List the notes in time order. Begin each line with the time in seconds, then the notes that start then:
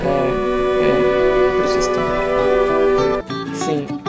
0.00 B3 F#4 B4 D5
2.15 G4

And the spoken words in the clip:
É, é. Para o sistema. Sim,